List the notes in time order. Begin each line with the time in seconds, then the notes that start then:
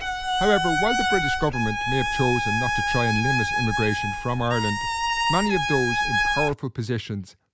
0.00 F#5
1.53 G#5
4.50 A#5
5.49 G#5